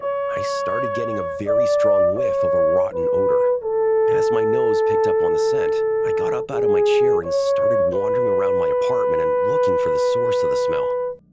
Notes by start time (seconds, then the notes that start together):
0.00 C#5
1.46 D5
2.16 C#5
2.92 B4
3.61 A4
6.50 G#4
7.22 C#5
7.92 B4